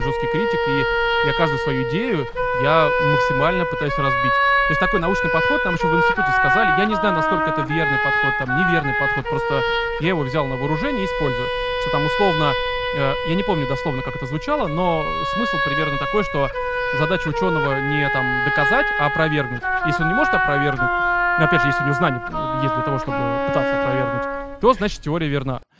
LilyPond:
\new Staff \with { instrumentName = "oboe" } { \time 4/4 \tempo 4 = 78 ais'2. b'4~ | b'4 cis''4. b'4 ais'8 | fis'4 dis'4 gis'4 fis'8 gis'8 | ais'4 b'2.~ |
b'2. cis''4~ | cis''4. b'4 ais'8 gis'4~ | gis'4. fis'16 f'16 fis'4 f'4~ | f'4 dis'4 cis'2 | }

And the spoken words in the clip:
жесткий критик, и я каждую свою идею, я максимально пытаюсь разбить. То есть такой научный подход нам еще в институте сказали. Я не знаю, насколько это верный подход, там, неверный подход, просто я его взял на вооружение и использую. Что там условно я не помню дословно, как это звучало, но смысл примерно такой, что задача ученого не там доказать, а опровергнуть. Если он не может опровергнуть, ну, опять же, если у него знания э, есть для того, чтобы пытаться опровергнуть, то, значит, теория верна.